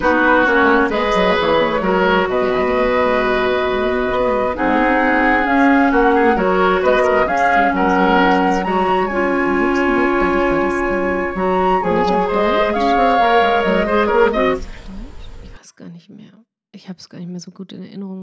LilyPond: <<
  \new Staff \with { instrumentName = "flute" } { \time 4/4 \tempo 4 = 132 b'4 cis''4 dis''4 cis''4~ | cis''4 dis''2.~ | dis''2 fis''2 | f''4 fis''4 cis''4 dis''4 |
f''4 fis''2 ais''4 | gis''1~ | gis''4 ais''4 gis''4 dis''4 | f''2 dis''4 cis''8 dis''8 | }
  \new Staff \with { instrumentName = "oboe" } { \time 4/4 fis'2 b'2 | ais'4 b'2.~ | b'2 gis'2~ | gis'4 fis'8 gis'8 ais'4 b'8 ais'8 |
gis'4 ais'2 cis''4~ | cis''1~ | cis''2. c''4 | cis''2~ cis''8 c''8 ais'8 dis''8 | }
  \new Staff \with { instrumentName = "clarinet" } { \time 4/4 dis'4 cis'4 gis'2 | fis'1~ | fis'2 dis'2 | cis'2 fis'2 |
cis'2. fis'4 | f'1~ | f'4 fis'4 gis'2~ | gis'4 ais'4. gis'4 fis'8 | }
  \new Staff \with { instrumentName = "bassoon" } { \time 4/4 b4 ais4 gis8 fis8 e4 | fis4 b,2.~ | b,4 b4 c'2 | cis'4 ais4 fis4 b4 |
cis'4 fis2. | cis'1~ | cis'4 fis4 f8 fis8 gis4 | cis'8 c'8 ais8 gis8 fis8 gis8 ais8 c'8 | }
>>